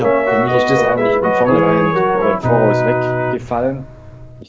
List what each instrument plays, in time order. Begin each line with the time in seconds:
0.00 tuba A#3, trombone C#4, horn C#5, trumpet E5
0.26 trombone F#4
0.47 tuba B3, horn B4, trumpet D#5
0.75 tuba A#3
0.96 tuba G#3, trombone E4, trumpet E5
1.21 tuba F#3, trombone F#4, trumpet D#5
1.44 tuba E3, trombone G#4, trumpet C#5
1.91 tuba F#3, trombone F#4, horn A#4
2.21 trombone E4
2.42 tuba B2, trombone D#4, horn F#4, trumpet B4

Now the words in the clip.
habe für mich ist das eigentlich im Vornherein oder im Voraus weggefallen. Ich